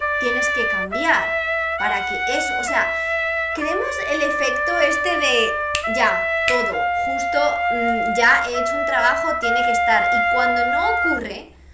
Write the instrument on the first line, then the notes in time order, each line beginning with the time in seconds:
trumpet
0.00 D5
0.91 E5
1.78 F#5
2.67 E5
3.60 D5
5.82 E5
6.72 F5
8.53 E5
9.42 F5